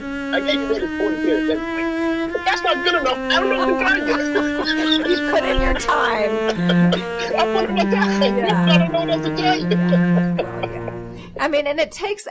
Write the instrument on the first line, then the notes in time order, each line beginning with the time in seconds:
cello
0.00 C#4
0.79 D#4
1.55 E4
2.29 F4
3.10 C4
3.86 D4
4.63 D#4
5.02 D4
5.37 C4
5.79 A#3
6.17 A3
6.56 F3
6.96 A#3
7.31 A3
7.67 G3
8.48 F3
8.86 D#3
9.60 F3
10.40 A#2